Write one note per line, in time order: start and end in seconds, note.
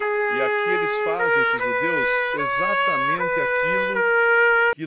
0.00 1.18 G#4
1.18 1.58 A#4
1.59 2.37 B4
2.37 3.16 C#5
3.18 3.94 B4
3.94 4.73 A#4